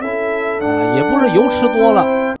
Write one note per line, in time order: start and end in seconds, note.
0.00 0.58 C#4
0.00 0.60 E4
0.00 1.18 A4
0.00 0.60 E5
0.58 1.17 D4
0.58 1.78 D4
0.58 1.19 F#5
1.17 1.76 B3
1.17 1.77 B4
1.17 2.36 G5
1.76 2.35 C4
1.76 2.36 E4
1.76 2.35 C5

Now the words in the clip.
啊，也不是油吃多了，